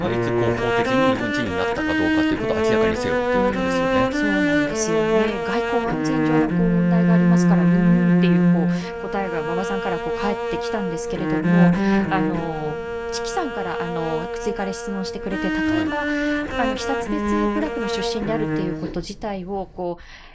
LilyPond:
\new Staff \with { instrumentName = "cello" } { \time 4/4 \tempo 4 = 102 ais,4 ais8 c'8 d'8 ais8 dis'4 | a4 b4 c'4 d'4 | a4 ais4 dis4 f4~ | f2. ais4~ |
ais2. dis8 f8 | g8 dis8 ais2.~ | ais2 dis'4 d'4 | c'8 ais8 gis4 ais4 dis4 | }